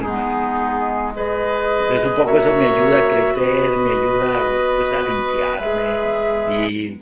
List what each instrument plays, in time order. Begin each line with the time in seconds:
0.00 bassoon G#3, clarinet B3, oboe D#4, flute G#4
1.12 clarinet G#4, oboe B4, flute D#5
2.23 bassoon A#3, clarinet F#4, oboe C#5, flute E5
3.34 bassoon B3, oboe B4, flute D#5
5.58 bassoon G#3, clarinet G#4, flute E5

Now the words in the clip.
imaginación. Entonces un poco eso me ayuda a crecer, me ayuda pues a limpiarme, y